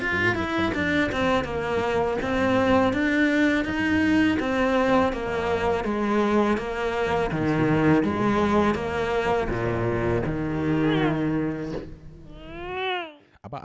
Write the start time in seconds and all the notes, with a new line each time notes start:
0.00 F4
0.35 E4
0.74 D4
1.12 C4
1.44 A#3
2.22 C4
2.93 D4
3.64 D#4
4.39 C4
5.13 A#3
5.84 G#3
6.57 A#3
7.31 D#3
8.03 G#3
8.74 A#3
9.49 A#2
10.25 D#3